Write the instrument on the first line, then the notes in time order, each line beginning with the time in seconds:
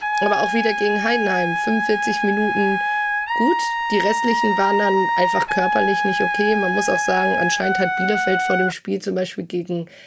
trumpet
0.00 G#5
3.27 A#5
5.47 G#5
7.62 F#5